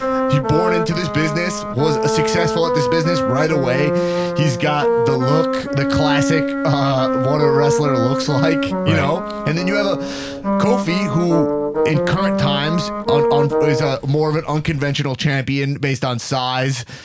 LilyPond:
\new Staff \with { instrumentName = "bassoon" } { \time 4/4 \tempo 4 = 138 c'4 a4 gis2 | a2 b4 c'4 | f2. ais4 | c'4 cis'2. |
c'4 ais4 c'4 cis'4 | fis4 gis4 cis2 | g4 gis4 d4 dis8 f8 | g4 gis4 ais4 dis4 | }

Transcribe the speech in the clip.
He born into this business, was successful at this business right away. He's got the look, the classic uh, what a wrestler looks like, you Right. know. And then you have a Kofi who in current times on, on is a more of an unconventional champion based on size.